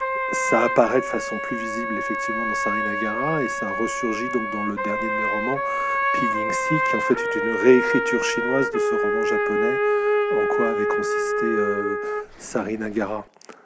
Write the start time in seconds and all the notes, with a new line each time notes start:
0.00 C5
0.83 C#5
4.76 C5
5.54 C#5
6.33 C5
7.14 A#4
8.73 G#4